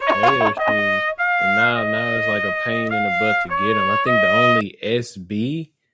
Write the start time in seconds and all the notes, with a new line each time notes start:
0.00 C#5
0.58 D#5
1.17 F5
1.74 D#5
2.90 F5
3.49 C#5
4.05 D#5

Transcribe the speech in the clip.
Gator shoes, and now now it's like a pain in the butt to get them. I think the only SB